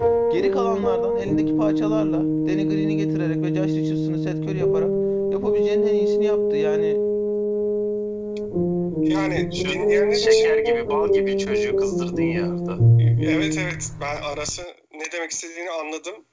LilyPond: \new Staff \with { instrumentName = "tuba" } { \time 4/4 \tempo 4 = 141 ais4 g4 ais4 dis4~ | dis1~ | dis2~ dis8. g4~ g16~ | g8. gis2.~ gis16~ |
gis1 | f4 dis4 f8 fis8 gis4 | a4 ais8 gis8 g4 gis8 g8 | f8 e8 f4 ais,4 dis4 | }